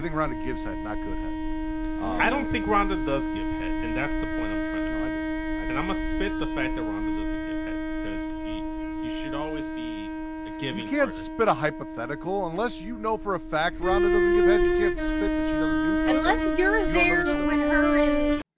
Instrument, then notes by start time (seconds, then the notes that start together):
viola
0.00 D#4
13.82 F4
14.95 D#4
17.25 D4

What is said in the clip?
think Ronda gives head, not good head. Um, I don't think Ronda does give head, and that's the point I'm trying to No, make. I do. I do. And I'm gonna spit the fact that Ronda doesn't give head because you you should always be a giving. You can't partner. spit a hypothetical unless you know for a fact Ronda doesn't give head. You can't spit that she doesn't do something. Unless you're You don't know that she there when her and